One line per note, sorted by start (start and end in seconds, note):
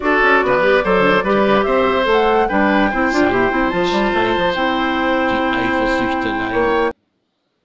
0.00 0.22 D4
0.00 0.61 F#4
0.00 0.44 A4
0.00 1.62 D5
0.22 0.42 C#4
0.42 0.83 B3
0.42 0.84 B4
0.61 0.82 G4
0.83 1.23 F#3
0.83 1.24 A4
0.83 1.24 C5
1.23 1.65 G3
1.23 2.03 G4
1.23 1.65 B4
1.62 2.07 C4
1.62 2.47 C5
1.62 2.04 E5
2.03 2.48 A3
2.03 2.44 A4
2.11 2.48 F#5
2.48 2.92 G3
2.48 2.91 D4
2.48 2.90 B4
2.48 3.69 G5
2.90 3.12 C4
2.90 3.12 E4
2.90 6.51 C5
3.12 3.32 D4
3.12 3.30 F4
3.30 3.52 E4
3.30 3.51 G4
3.51 3.72 C4
3.51 3.71 E4
3.69 3.91 F3
3.69 4.54 F4
3.69 4.52 A5
3.91 4.12 G3
4.13 4.34 A3
4.37 4.55 F3
4.54 6.51 C4
4.54 6.91 E4
4.54 6.91 G5
6.51 6.91 A#3
6.51 6.91 C#5